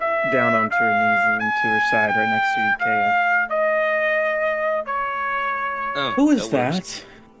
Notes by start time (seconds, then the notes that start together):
0.00 E5
0.70 F5
1.39 G#5
2.07 G5
2.79 F5
3.49 D#5
4.86 C#5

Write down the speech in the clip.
down onto her knees and then to her side right next to Ikea. Oh, Who is that? works.